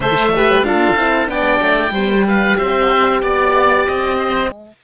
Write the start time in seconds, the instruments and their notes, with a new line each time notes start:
0.00 cello A3, horn A4, oboe C5 E5
0.35 horn G4, oboe B4
0.63 cello D4, horn F4, oboe A4 F5
0.96 cello C4, horn E4
1.27 cello B3, horn D4, oboe D5 G5
1.61 cello A3
1.90 cello G3, horn G4, oboe C5
2.27 oboe B4 F5
2.57 cello C4, oboe C5 E5
3.21 cello B3, oboe D5
3.87 cello C4, oboe D#5
4.18 oboe C5